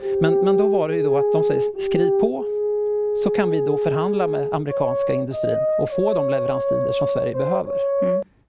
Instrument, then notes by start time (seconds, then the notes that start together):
horn
0.00 G4
0.84 G#4
1.74 G4
2.34 G#4
4.67 C#5
5.30 D#5
5.89 C#5
7.33 C5
7.64 C#5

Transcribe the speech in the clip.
Men, men då var det ju då att de säger, skriv på så kan vi då förhandla med amerikanska industrin och få de leveranstider som Sverige behöver. Mm.